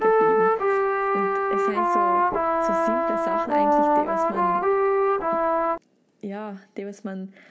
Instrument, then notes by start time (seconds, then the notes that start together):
trombone
0.00 A4
0.59 G4
1.74 F4
2.34 E4
3.49 D4
4.05 E4
4.35 F4
4.62 G4
5.21 E4